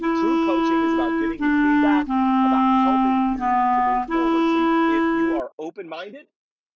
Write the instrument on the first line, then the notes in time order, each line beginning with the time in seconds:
clarinet
0.00 E4
1.38 D4
2.06 C4
3.38 B3
4.08 E4